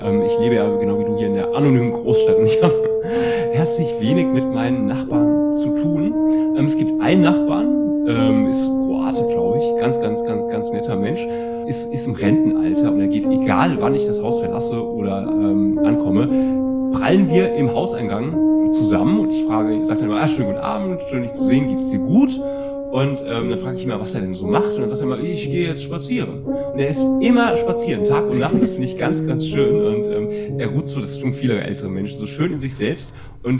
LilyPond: \new Staff \with { instrumentName = "tuba" } { \time 4/4 \tempo 4 = 59 ais2 a4 ais4 | c'4 d'4 dis'4 d'4 | c'4 ais2. | dis'8 d'8 c'8 gis8 ais4 dis'8 d'8 |
c'4 ais4 dis'2 | cis'4 c'4 cis'4 fis4 | gis4 cis4 cis'8 c'8 ais8 gis8 | fis8 dis8 gis4 cis2 | }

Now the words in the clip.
ähm, ich lebe ja genau wie du hier in der anonymen Großstadt und ich habe herzlich wenig mit meinen Nachbarn zu tun. Ähm, es gibt einen Nachbarn, ähm, ist Kroate, glaube ich, ganz, ganz, ganz, ganz netter Mensch, ist, ist im Rentenalter und er geht, egal wann ich das Haus verlasse oder ähm, ankomme, prallen wir im Hauseingang zusammen und ich frage, ich sage dann immer, ah, schönen guten Abend, schön dich zu sehen, geht's dir gut? Und ähm, dann frage ich mal, was er denn so macht. Und dann sagt er mal, ich gehe jetzt spazieren. Und er ist immer spazieren, Tag und Nacht. Und das finde ich ganz, ganz schön. Und ähm, er ruht so, das tun viele ältere Menschen, so schön in sich selbst. Und